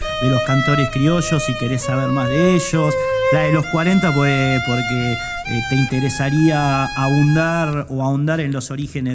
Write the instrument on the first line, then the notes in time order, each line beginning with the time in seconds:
violin
0.01 D#5
0.46 E5
0.89 D#5
1.81 C#5
2.71 C5
3.62 F5
5.44 G5
5.91 G#5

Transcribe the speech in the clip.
de los cantores criollos, si querés saber más de ellos. La de los 40, pues porque eh, te interesaría ahondar o ahondar en los orígenes